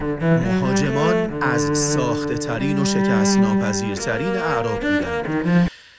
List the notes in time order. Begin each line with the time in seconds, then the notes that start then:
0.00 D3
0.20 E3
0.43 F#3
0.64 G3
0.86 A3
1.29 D3
2.57 G3
3.98 A#3
4.82 D4
5.03 A#3
5.26 D#3
5.44 F3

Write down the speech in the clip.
مهاجمان از ساخته ترین و شکست ناپذیرترین اعراب بودند